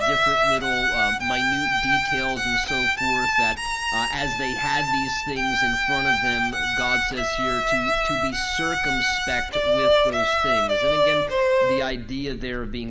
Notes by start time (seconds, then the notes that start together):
0.00 E5
0.61 F#5
1.19 G5
2.35 F#5
2.67 G5
2.96 A5
3.56 A#5
4.17 A5
5.35 G5
6.52 F#5
7.16 E5
8.31 F#5
9.52 D5
10.12 E5
10.68 D5
11.29 C5